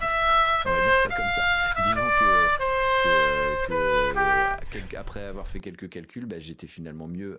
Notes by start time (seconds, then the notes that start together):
0.00 E5
0.65 C5
1.09 F5
1.75 E5
1.95 D5
2.59 C5
3.70 B4
4.14 G4